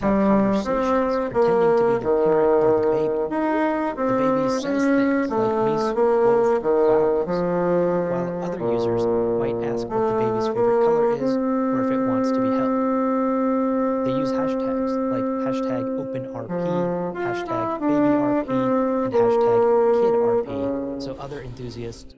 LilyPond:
\new Staff \with { instrumentName = "bassoon" } { \time 4/4 \tempo 4 = 91 g4 c'4 ais4 dis4~ | dis4 dis'4 c'4 cis'4 | a4 ais4 dis4 f4~ | f4 ais,2 a4 |
ais4 c'2.~ | c'1~ | c'4 f4 f'8 e'8 d'4 | c'4 ais2 cis4 | }